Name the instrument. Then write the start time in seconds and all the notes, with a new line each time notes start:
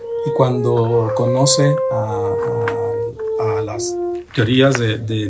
horn
0.00 A#4
0.50 G#4
0.81 A#4
1.04 C5
2.08 A#4
3.16 A4
3.72 F4